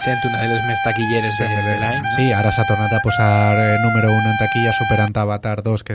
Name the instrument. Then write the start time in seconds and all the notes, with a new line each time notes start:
trumpet
0.00 G5
0.99 G#5
2.03 G5
3.06 F5
4.07 G5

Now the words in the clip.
Sent una de les més taquilleres de, de l'any, no? Sí, ara s'ha tornat a posar eh, número 1 en taquilla, superant Avatar 2, que